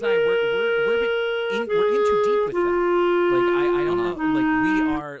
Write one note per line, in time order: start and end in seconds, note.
0.00 1.66 A#4
1.66 2.50 G#4
2.52 4.15 F4
4.15 4.98 D#4